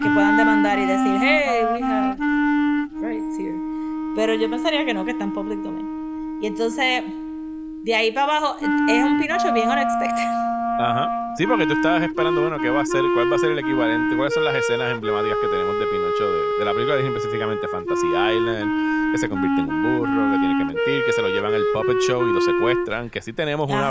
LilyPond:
\new Staff \with { instrumentName = "clarinet" } { \time 4/4 \tempo 4 = 84 d'4 c'4 ais8 c'8 d'4 | dis'1~ | dis'1 | d'4 ais2. |
dis'4 f'8 dis'8 f'4 dis'4 | ais'4 gis'2.~ | gis'4 f'4 dis'4 cis'8 dis'8 | cis'4 ais'4 gis'8 fis'8 f'4 | }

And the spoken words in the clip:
que puedan demandar y decir, hey, we have rights here. Pero yo pensaría que no, que está en public domain. Y entonces de ahí para abajo es un Pinocho bien unexpected. Ajá. Sí, porque tú estabas esperando, bueno, ¿qué va a ser? ¿Cuál va a ser el equivalente? ¿Cuáles son las escenas emblemáticas que tenemos de Pinocho de, de la película Disney, específicamente Fantasy Island? Que se convierte en un burro, que tiene que mentir, que se lo llevan al puppet show y lo secuestran. Que sí tenemos una